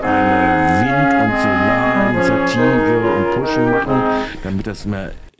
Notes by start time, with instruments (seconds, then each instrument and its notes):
0.00 bassoon C4, clarinet D#4, oboe G#4, flute F#5
0.84 clarinet C#4, bassoon C#4, flute F5
1.27 bassoon G#3, clarinet C4, flute D#5
1.94 bassoon G3
2.12 bassoon F3, clarinet C#4, flute C#5
2.55 bassoon D#3, clarinet D#4, flute C5
2.81 flute A#4
2.99 bassoon C#3, clarinet F4
3.40 bassoon D#3, clarinet D#4
3.64 oboe G4
3.72 clarinet C#4
3.83 bassoon G#2, clarinet C4, oboe D#4, flute G#4